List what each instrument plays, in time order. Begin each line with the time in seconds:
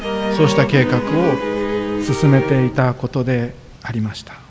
0.00 cello G3, viola A#3, violin A#4 D#5
0.35 violin C#5
0.69 viola B3, violin D#4 B4
0.75 cello G#3
1.02 viola C#4, violin G#4
1.21 violin G4
1.39 cello G#2, viola D#4, violin G#4
2.05 cello D#3, violin G4 A#4